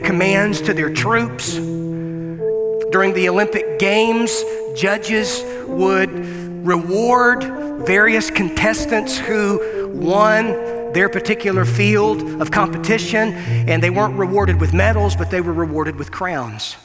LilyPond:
\new Staff \with { instrumentName = "tuba" } { \time 4/4 \tempo 4 = 125 e4 dis4 b,4 e4~ | e4 a2.~ | a2~ a8. b4 c'16~ | c'8. f2 ais8 c'8 d'16~ |
d'16 ais8 dis'4. d'8 c'8 ais8 a16~ | a16 g8 f4 ais2~ ais16 | ais,4 dis4 e4 f4 | ais,4 c4 f,2 | }